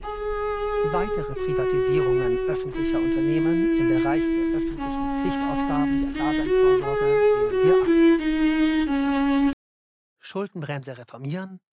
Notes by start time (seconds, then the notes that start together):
0.03 G#4
1.35 F#4
2.74 E4
4.77 C#4
6.14 D#4
6.46 F#4
6.82 G#4
7.50 F#4
7.86 E4
8.19 D#4
8.86 C#4